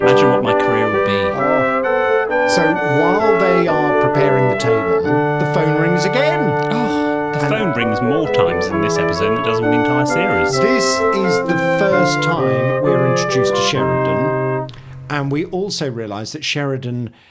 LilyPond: <<
  \new Staff \with { instrumentName = "trumpet" } { \time 4/4 \tempo 4 = 131 g'4 d''2 e''4 | fis''4 g''4 fis''4 e''4 | d''4 e''2 fis''4~ | fis''1~ |
fis''2 e''8 d''8 cis''8 d''8 | cis''4 fis''4 f''4 e''4~ | e''8 f''8 g''4 f''4 dis''4 | d''2 c''2 | }
  \new Staff \with { instrumentName = "horn" } { \time 4/4 d'4 g'4 b'4 c''4~ | c''4 b'4 a'4. g'8 | fis'4 b'4 a'2~ | a'1~ |
a'4 d''8 cis''8 b'8 a'8 gis'4 | a'2 g'2 | a'4 c''4. b'8 c''4~ | c''4 b'4 g'2 | }
  \new Staff \with { instrumentName = "trombone" } { \time 4/4 b4 d'4 g'2 | a'4 d'2 cis'4 | d'2 cis'4 d'4~ | d'1~ |
d'8 e'8 fis'4 b4 e'4~ | e'4 d'2 c'4~ | c'2 f'4 g'4 | gis'4 g'8 f'8 dis'2 | }
  \new Staff \with { instrumentName = "tuba" } { \time 4/4 g4 b4 g4 c'4 | b8 a8 b8 cis'8 d'4 a4 | b8 a8 g4 a4 d4~ | d2. d'4~ |
d'8 cis'8 b8 a8 gis8 fis8 e4 | a4 d'4 b4 c'4 | a4 e4 d4 c4 | f4 g4 c2 | }
>>